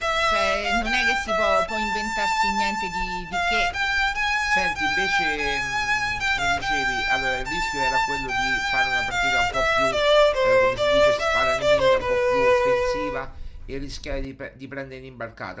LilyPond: \new Staff \with { instrumentName = "violin" } { \time 4/4 \tempo 4 = 145 e''4. f''8 g''4 e''4 | a''1 | f''4 g''4 gis''4. g''8~ | g''4 gis''2 g''8 f''8 |
g''2 a''2 | g''2 f''4 e''4 | d''4 c''4 d''4 e''4 | d''8 c''8 b'2. | }